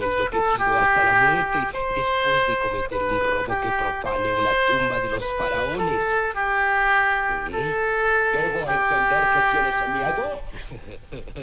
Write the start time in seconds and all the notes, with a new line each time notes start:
0.00 B4
0.31 A4
0.58 G4
1.73 C5
2.91 B4
3.48 G4
4.05 C5
5.20 B4
5.77 A4
6.34 G4
7.52 A4
8.66 G4